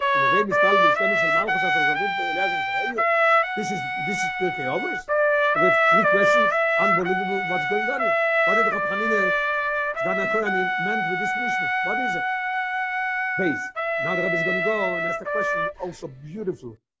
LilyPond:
\new Staff \with { instrumentName = "trumpet" } { \time 4/4 \tempo 4 = 122 cis''4 d''4 e''4 fis''4 | g''2 e''4 fis''4~ | fis''2~ fis''16 d''4 e''8.~ | e''16 d''4 e''4 fis''4.~ fis''16~ |
fis''16 e''4. d''2~ d''16~ | d''16 e''4 fis''2~ fis''8.~ | fis''1 | e''2. d''4 | }